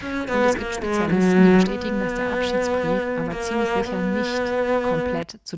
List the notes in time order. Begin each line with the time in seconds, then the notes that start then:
0.01 C#4
0.28 B3
0.57 A#3
0.81 G#3
1.11 F#3
1.65 B3
3.31 A#3
3.84 B3